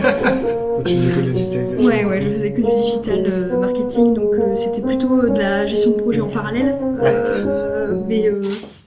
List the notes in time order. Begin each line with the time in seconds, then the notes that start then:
0.00 C#4
0.21 C4
0.42 A#3
0.84 F3
1.33 F#3
1.76 G#3
2.18 C#3
2.62 A#3
3.09 F#3
3.49 B3
3.94 A#3
4.16 G#3
4.37 A#3
4.83 C4
5.27 C#4
5.70 G#3
6.12 C#3
6.60 C#4
6.79 C4
6.98 A#3
7.44 C#4
7.89 F#3